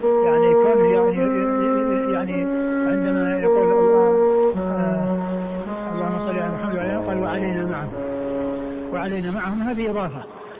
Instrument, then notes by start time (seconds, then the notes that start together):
bassoon
0.00 A#3
1.13 C4
2.28 C#4
3.41 A#3
4.53 F#3
5.64 G#3
6.79 G#2
7.90 C#3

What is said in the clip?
يعني كونه يعني يعني عندما يقول الله آه اللهم صل على محمد وعلى قال وعلينا معهم. وعلينا معهم هذه إضافة.